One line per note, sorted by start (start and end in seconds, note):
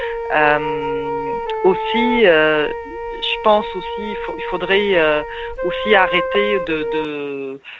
0.00 1.46 A#4
1.46 2.20 A4
2.23 5.56 A#4
5.56 6.67 C5
6.68 7.05 A#4